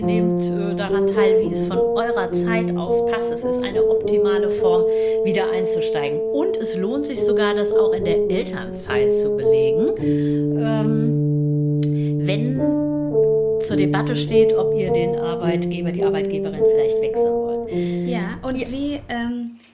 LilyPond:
\new Staff \with { instrumentName = "tuba" } { \time 4/4 \tempo 4 = 105 f4. g8 a8 f8 ais4 | f4 ais4 b8 a8 gis4 | a1~ | a8 gis4 a8 gis8 fis4 gis8~ |
gis8 a4 d2~ d8~ | d2 d'4 a4 | d4 a4 ais4 f4 | g4 a4 ais4 f4 | }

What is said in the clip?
nehmt äh, daran teil, wie es von eurer Zeit aus passt. Es ist eine optimale Form, wieder einzusteigen. Und es lohnt sich sogar, das auch in der Elternzeit zu belegen. Ähm, wenn zur Debatte steht, ob ihr den Arbeitgeber, die Arbeitgeberin vielleicht wechseln wollt. Ja, und Ja. wie ähm,